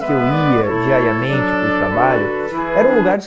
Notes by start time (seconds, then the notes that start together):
0.00 G#3 B3 B4 E5
0.31 D5
0.62 A3 E4 A4 C#5
1.27 F#3 D4 D5
1.87 D3 F#4 B4
2.49 E3 E4
2.56 G#4
2.85 D4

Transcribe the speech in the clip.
que eu ia diariamente para o trabalho eram lugares